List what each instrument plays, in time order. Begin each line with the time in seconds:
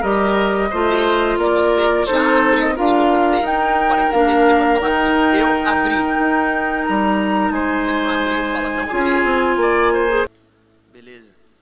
0.00 bassoon G3, clarinet G4, oboe A#4, flute D#5
0.70 bassoon A3, clarinet F4, oboe C5
1.37 bassoon A#3, oboe A#4, flute D5
2.06 bassoon C4, clarinet D#4, oboe A4, flute C5
2.59 flute D#5
2.75 bassoon D4, clarinet F4, oboe A#4, flute F5
3.40 bassoon D#4, clarinet D#4, flute G5
4.11 bassoon A#3, clarinet D4, flute F5
4.79 bassoon D#3, clarinet D#4, flute G5
6.19 bassoon D#4
6.85 bassoon G3, flute A#5
7.50 bassoon G#3, oboe C5, flute G#5
8.87 bassoon C#4, clarinet F4, oboe G#4
9.24 bassoon C4
9.56 bassoon A#3, oboe D5
9.93 oboe C5
10.08 clarinet G#4